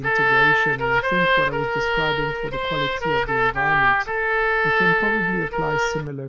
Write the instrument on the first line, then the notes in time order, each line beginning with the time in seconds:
oboe
0.03 A4
0.79 A#4
1.02 C5
1.51 A#4
2.51 C5
3.00 A#4
3.27 A4
3.54 G4
4.06 A4
5.51 A#4